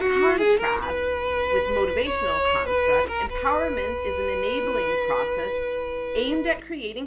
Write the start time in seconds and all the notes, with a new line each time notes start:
0.00 F#4
0.38 G#4
0.58 A#4
0.82 B4
2.05 C#5
2.65 B4
3.08 A#4
3.29 B4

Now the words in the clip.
contrast with motivational constructs, empowerment is an enabling process aimed at creating